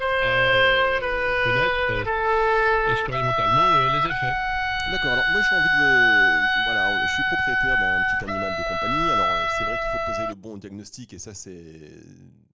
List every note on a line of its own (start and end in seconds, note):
0.00 1.01 C5
1.01 2.05 B4
2.05 3.08 A4
3.12 4.09 E5
4.09 8.22 F#5
8.27 10.33 E5